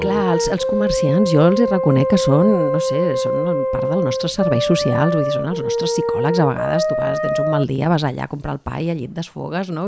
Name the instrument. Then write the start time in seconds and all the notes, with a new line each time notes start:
horn
0.00 A#4
0.57 C5
4.37 D5
5.48 A#4
6.55 D#5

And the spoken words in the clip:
Clar, els, els comerciants jo els hi reconec que són, no sé, són part dels nostres serveis socials, vull dir, són els nostres psicòlegs a vegades, tu vas, tens un mal dia, vas allà a comprar el pa i al llit desfogues, no?